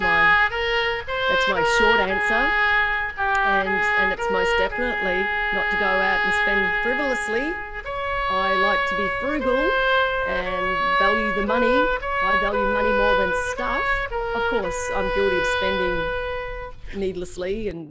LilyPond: \new Staff \with { instrumentName = "oboe" } { \time 4/4 \tempo 4 = 115 gis'4 ais'4 c''4 ais'4 | gis'2 g'4 gis'4 | ais'4 gis'2.~ | gis'2. cis''4~ |
cis''2 c''2 | cis''2 b'4 cis''4 | b'2 cis''4 ais'4 | b'1 | }